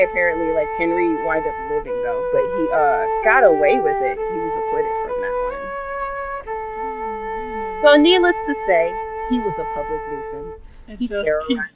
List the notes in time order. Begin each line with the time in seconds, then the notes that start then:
0.00 A4
1.85 B4
2.77 A4
3.22 G4
4.15 A4
5.07 B4
5.50 C#5
6.45 A4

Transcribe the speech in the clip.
apparently, like Henry, wind up living though, but he uh got away with it. He was acquitted from that one. oh my goodness. So, needless to say, he was a public nuisance. it he just keeps